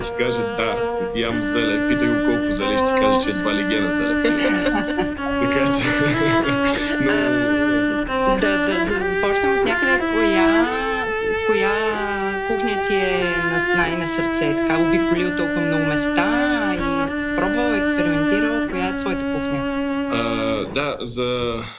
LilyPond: \new Staff \with { instrumentName = "cello" } { \time 4/4 \tempo 4 = 93 ais2 d'2 | c'4 d'2. | cis'4 d'8 e'8 cis'8 d'4.~ | d'8 c'8 d'8 e'16 f'16 g'4 f'8 e'8~ |
e'8 a'2 g'4.~ | g'8 f'4 e'2 d'8~ | d'2 cis'8 d'4.~ | d'4 cis'2. | }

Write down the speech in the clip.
ти каже да, ям зеле, питай го колко зеле и ще ти каже, че едва ли гена зеле. така че, но... А, да, да, да започнем от някъде. Коя, коя кухня ти е на, най-на сърце? Така обиколил толкова много места и пробвал, експериментирал. Коя е твоята кухня? А, да, за